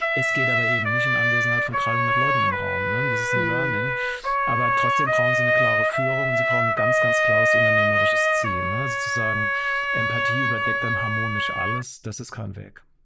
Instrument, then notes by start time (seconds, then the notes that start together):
trumpet
0.00 E5
0.85 D5
1.72 C#5
2.51 B4
4.23 C#5
5.06 D#5
5.92 E5
6.76 D#5
8.44 C#5